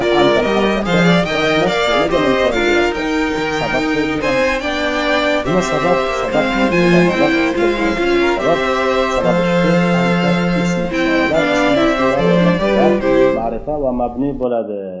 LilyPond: <<
  \new Staff \with { instrumentName = "violin" } { \time 4/4 \tempo 4 = 143 d''4 dis''4 f''4 g''4 | f''4 dis''4 f''4 g''4~ | g''2 gis''4 g''4~ | g''4 e''2 f''4 |
gis''4 g''4 f''2 | e''2 f''2~ | f''2 g''4 f''4 | e''4 d''2 c''4 | }
  \new Staff \with { instrumentName = "violin" } { \time 4/4 ais'2 c''8 d''8 dis''4 | d''4 c''4 ais'2~ | ais'2 c''4 d''4~ | d''4 c''2.~ |
c''2.~ c''8 ais'8 | c''1~ | c''2. d''4~ | d''8 c''4. b'4 g'4 | }
  \new Staff \with { instrumentName = "viola" } { \time 4/4 f'4 g'4 gis'4 ais'4~ | ais'8 gis'8 g'4 f'4 dis'4~ | dis'2. d'4~ | d'4 g'2 c'4 |
f'4 e'4 f'8 e'8 f'4 | g'2 a'2~ | a'2 e'4 d'4 | e'8 g'8 a'8 d'8 g'8 f'8 e'4 | }
  \new Staff \with { instrumentName = "cello" } { \time 4/4 ais8 gis8 g4 f4 dis4 | ais4 c'4 d'4 dis'4 | dis4 dis'4 c'4 b4~ | b4 c'4. ais8 gis8 g8 |
f4 c'8 ais8 gis4 cis'4 | c'2 f2~ | f2 c'4 b4 | c'4 f4 g4 c4 | }
>>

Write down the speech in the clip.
Antani harakati raf emasku nega buni foil deyapmiz? Sabab topib beramiz. Nima sabab? Sabab haligi ulamolar zikr qilgan o'tgan sabab. Sababi shuki anta ismi ishoralar ism mavsullar va zamirlar ma'rifa va mabni bo'ladi.